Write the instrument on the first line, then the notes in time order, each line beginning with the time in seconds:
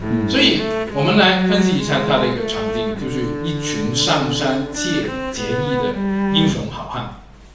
cello
0.01 A2
0.57 A3
0.90 G#3
1.20 F#3
1.78 G#3
2.36 A3
2.99 D3
4.74 D4
5.06 C4
5.37 B3
5.94 G3